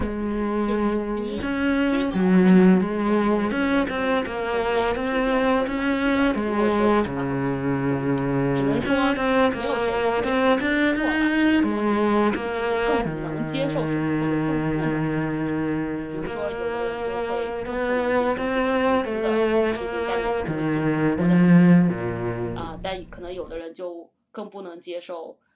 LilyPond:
\new Staff \with { instrumentName = "cello" } { \time 4/4 \tempo 4 = 85 gis2 cis'4 fis4 | gis4 cis'8 c'8 ais4 c'4 | cis'4 gis4 cis2~ | cis8 cis'8 c'8 ais4 c'8 d'8 dis'8~ |
dis'8 gis4 ais4 dis4.~ | dis2. ais4~ | ais4 b4 c'4 a4 | ais4 dis4 f4 ais,4 | }